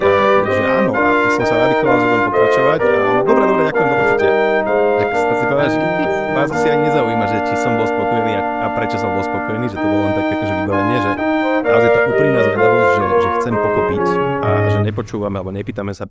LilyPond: <<
  \new Staff \with { instrumentName = "trumpet" } { \time 4/4 \tempo 4 = 129 d''4 dis''4 f''4 g''4 | f''4 dis''4 d''4 c''4 | f''4 g''4 f''2 | g''2 f''2~ |
f''1~ | f''4 g''2 gis''4 | g''4 f''4 dis''4 f''4 | cis''4 c''4 cis''4 dis''4 | }
  \new Staff \with { instrumentName = "horn" } { \time 4/4 b'4 c''4 ais'2~ | ais'4 c''4 g'2 | ais'2 c''4 ais'4~ | ais'1~ |
ais'1~ | ais'1~ | ais'8 c''8 d''4 dis''8 cis''8 c''4 | ais'4 gis'2. | }
  \new Staff \with { instrumentName = "trombone" } { \time 4/4 g'2 f'4 dis'4 | f'2 ais'8 d'8 dis'4 | d'4 dis'2 d'4 | dis'2 d'2~ |
d'1~ | d'4 dis'2 f'4 | dis'4 ais'2 f'4~ | f'4 dis'4 cis'2 | }
  \new Staff \with { instrumentName = "tuba" } { \time 4/4 g4 c'4 d'4 dis'4 | d'4 a4 b4 c'4 | ais8 gis8 g4 gis4 ais4 | dis8 f8 g8 dis8 ais2~ |
ais1~ | ais4 dis'2 d'4 | dis'4 ais4 g4 a4 | ais4 gis8 fis8 f8 cis8 gis,4 | }
>>